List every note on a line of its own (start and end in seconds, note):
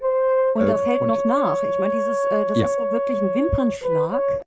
0.00 0.56 C5
0.56 3.79 C#5
3.81 4.10 B4
4.10 4.39 C#5